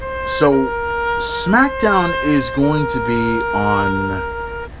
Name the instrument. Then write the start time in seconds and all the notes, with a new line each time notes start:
oboe
0.00 C5
0.50 A#4
1.56 C5
2.61 A#4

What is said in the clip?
So SmackDown is going to be on.